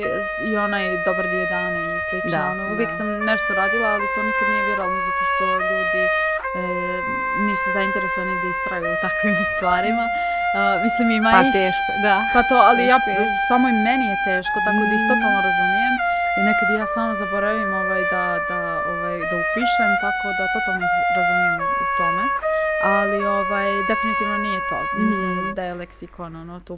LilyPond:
\new Staff \with { instrumentName = "trumpet" } { \time 4/4 \tempo 4 = 75 dis''1 | d''4 c''4 cis''4 dis''4 | c''2. dis''4 | f''2 g''2~ |
g''2 gis''4 g''4 | f''4 d''2. | dis''8 f''8 fis''4 f''4 cis''4 | dis''4 cis''2. | }